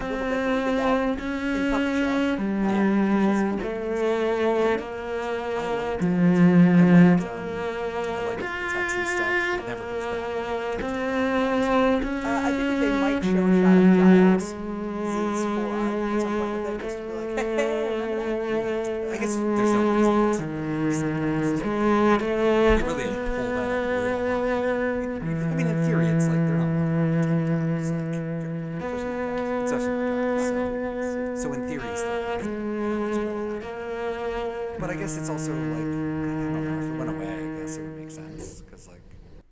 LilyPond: \new Staff \with { instrumentName = "cello" } { \time 4/4 \tempo 4 = 50 c'4 cis'4 g4 a4 | ais4 f4 ais4 f'4 | ais4 c'4 cis'4 fis4 | gis2 a2 |
gis4 dis4 gis8 a8 b4~ | b4 e2. | b2~ b8 ais8 gis4 | ais4 dis2. | }